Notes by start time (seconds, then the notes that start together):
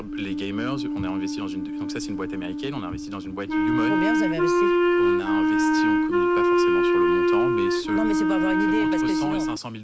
0.00 D4
3.48 D#4
4.35 F4
5.22 D#4
6.09 F4
7.83 D#4